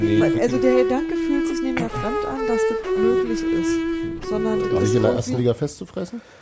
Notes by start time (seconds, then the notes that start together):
0.00 E4
0.49 F#4
0.95 E4
1.88 G#4
2.36 A4
2.84 F#4
3.25 E4
4.23 F#4